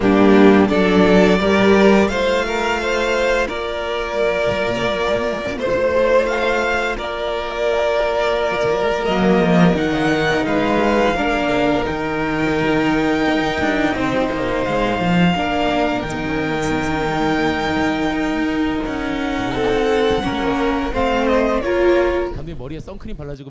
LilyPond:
<<
  \new Staff \with { instrumentName = "violin" } { \time 4/4 \tempo 4 = 86 g'4 d''2 f''4~ | f''4 d''2. | c''4 f''4 d''2~ | d''4 dis''4 fis''4 f''4~ |
f''4 g''2.~ | g''4 f''2 g''4~ | g''2. fis''4~ | fis''2 f''8 dis''8 cis''4 | }
  \new Staff \with { instrumentName = "violin" } { \time 4/4 d'4 a'4 ais'4 c''8 ais'8 | c''4 ais'2. | c''2 ais'2~ | ais'2. b'4 |
ais'1 | c''2 ais'2~ | ais'1 | a'4 ais'4 c''4 ais'4 | }
  \new Staff \with { instrumentName = "viola" } { \time 4/4 ais4 d'4 g'4 f'4~ | f'1~ | f'1~ | f'4 ais4 dis'2 |
d'4 dis'2.~ | dis'2 d'4 dis'4~ | dis'1~ | dis'4 cis'4 c'4 f'4 | }
  \new Staff \with { instrumentName = "cello" } { \time 4/4 g4 fis4 g4 a4~ | a4 ais2. | a2 ais2~ | ais4 fis8 f8 dis4 gis4 |
ais4 dis2 dis'8 d'8 | c'8 ais8 gis8 f8 ais4 dis4~ | dis2 dis'4 cis'4 | c'4 ais4 a4 ais4 | }
>>